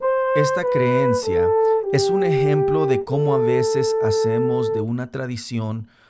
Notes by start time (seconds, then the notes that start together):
0.00 C5
0.61 B4
1.23 A4
1.83 G4
3.08 A4